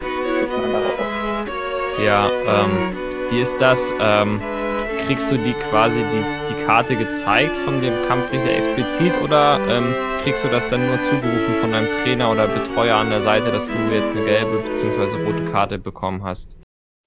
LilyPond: <<
  \new Staff \with { instrumentName = "violin" } { \time 4/4 \tempo 4 = 123 b'8 cis''8 dis''4 e''4 cis''4 | dis''4 cis''4 b'2~ | b'4 e''2 fis''4~ | fis''2 a''2 |
g''1 | e''4 fis''4 g''4 e''4 | fis''4 e''4 fis''4 d''4 | e''8 d''8 cis''4 b'2 | }
  \new Staff \with { instrumentName = "violin" } { \time 4/4 fis'4 b'2 cis''4~ | cis''8 b'4 ais'8 fis'2~ | fis'4 b'4 a'2~ | a'2. d''4~ |
d''4 c''4 d''8 c''8 b'4 | c''2 b'4 a'4~ | a'4. g'8 fis'2 | e'2 dis'4 e'4 | }
  \new Staff \with { instrumentName = "viola" } { \time 4/4 dis'8 e'8 fis'4 gis'4 fis'4~ | fis'4.~ fis'16 e'16 d'2~ | d'2 cis'4 d'4~ | d'2. f'4~ |
f'4 e'4 d'4 g'4~ | g'4 a'4 d'4 e'4 | d'4 cis'2 b4~ | b4 a4 fis4 gis4 | }
  \new Staff \with { instrumentName = "cello" } { \time 4/4 b4. ais8 gis4 ais4 | b4 fis4 b2~ | b4 gis4 a4 d4~ | d2 d'4. cis'8 |
b4 a4 b4 a8 g8 | c'4 a4 b4 cis'4 | d'4 a4 ais4 b4 | gis4 a2 e4 | }
>>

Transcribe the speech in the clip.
fliegt man da raus. Ja, ähm, wie ist das? Ähm, kriegst du die quasi die, die Karte gezeigt von dem Kampfrichter explizit oder ähm, kriegst du das dann nur zugerufen von deinem Trainer oder Betreuer an der Seite, dass du jetzt eine gelbe bzw. rote Karte bekommen hast?